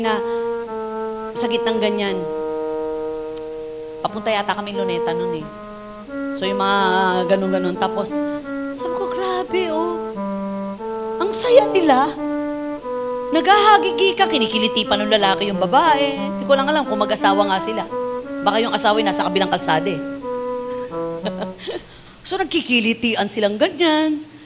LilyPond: \new Staff \with { instrumentName = "bassoon" } { \time 4/4 \tempo 4 = 89 ais4 a4 ais4 dis4~ | dis2 gis4 ais4 | gis4 cis'8 b8 a8 b8 cis'8 a8 | d'8 cis'8 b4 a4 g4 |
a4 d4 d'4 b4 | ais4 a8 b8 c'8 e8 f8 d8 | g4 c'8 d'8 e'8 b8 cis'4 | d'4 cis'4 b4 e8 fis8 | }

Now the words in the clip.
na sa gitnang ganyan. Papunta yata kami Luneta noon eh. So yung mga ganun-ganun. Tapos, sabi ko, grabe oh. Ang saya nila. Naghahagigi ka, kinikiliti pa ng lalaki yung babae. Hindi ko lang alam kung mag-asawa nga sila. Baka yung asawa ay nasa kabilang kalsade. so nagkikilitian silang ganyan.